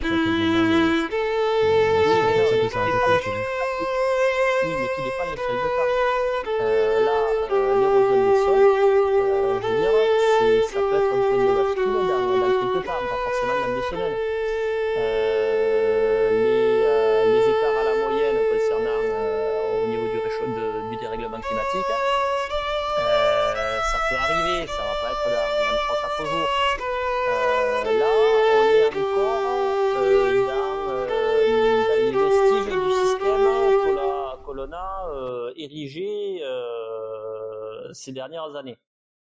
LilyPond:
\new Staff \with { instrumentName = "violin" } { \time 4/4 \tempo 4 = 56 e'4 a'4. b'8 c''4~ | c''4 b'4 a'4 g'4~ | g'4 a'4 g'4 fis'4 | b'4 a'2.~ |
a'1 | cis''4 d''4 e''4 d''4~ | d''8 cis''8 b'4 a'4 g'4~ | g'4 a'4 g'8 fis'8 g'4 | }